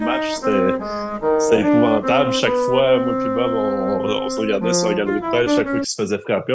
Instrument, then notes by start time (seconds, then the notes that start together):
bassoon
0.00 D#4
0.42 C4
0.79 G#3
1.20 D#3
1.61 D4
2.01 C4
2.44 B3
2.83 C4
4.60 F3
5.05 F4
5.21 E4
5.45 D4
5.63 C#4